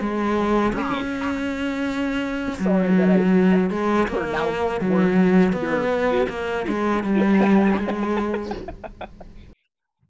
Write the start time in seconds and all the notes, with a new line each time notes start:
0.00 G#3
0.72 C#4
2.59 F#3
3.70 G#3
4.07 A#3
4.80 F#3
5.52 B3
6.29 A#3
6.67 G#3
7.03 G3
7.78 G#3